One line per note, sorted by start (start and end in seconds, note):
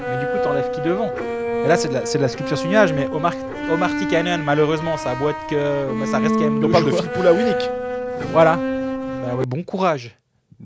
0.00 1.18 B3
1.19 2.35 A#3
2.35 3.52 C4
3.52 4.70 D4
4.70 5.87 D#4
5.87 7.04 A3
7.04 8.22 B3
8.23 9.41 C4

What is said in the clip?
Mais du coup, t'enlèves qui devant? Et là, c'est de, la- de la sculpture sur nuage. Mais Omar, Omar Tikkanen, malheureusement, ça être que. mais ça reste quand même On deux parle de joueurs. Phil Poulawinick. Voilà. Bah ouais, bon courage.